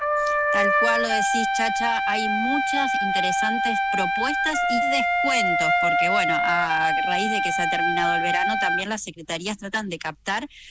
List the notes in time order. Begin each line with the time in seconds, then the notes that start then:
0.00 D5
1.08 G5
4.52 F5
6.68 G5